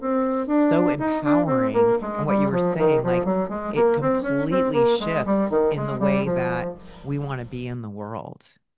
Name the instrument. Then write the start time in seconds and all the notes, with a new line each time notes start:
bassoon
0.00 C4
0.47 D4
0.99 D#4
1.23 D4
1.46 C4
1.73 A#3
2.01 G#3
2.26 G3
2.51 F3
2.77 D#3
3.03 F3
3.25 F#3
3.48 G#3
3.75 A#3
4.01 C4
4.22 C#4
4.50 C4
4.72 A#3
5.00 G#3
5.25 G3
5.49 D#3
5.76 G#3
5.99 G3
6.24 F3